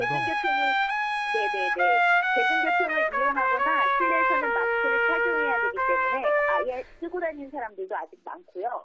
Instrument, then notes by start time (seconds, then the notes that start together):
trumpet
0.00 G#5
0.44 G5
0.88 G#5
1.78 F5
2.22 F#5
2.65 F5
2.88 D#5
3.12 C#5
3.36 C5
3.58 C#5
4.00 C5
4.42 A#4
5.77 C5
6.23 D5